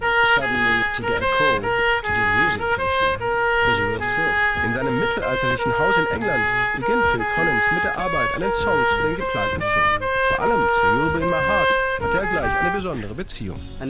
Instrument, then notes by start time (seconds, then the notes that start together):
oboe
0.01 A#4
0.40 G#4
1.02 A#4
1.20 C5
1.62 A#4
2.02 G#4
2.59 A#4
2.78 C5
3.19 A#4
3.99 G#4
4.80 A#4
5.21 C5
5.58 A#4
6.20 G#4
6.81 A#4
7.18 G#4
7.98 C#5
8.41 A#4
9.19 C5
9.59 D5
10.00 C5
10.40 A#4
11.20 C5
12.00 A#4
12.22 G#4
12.41 G4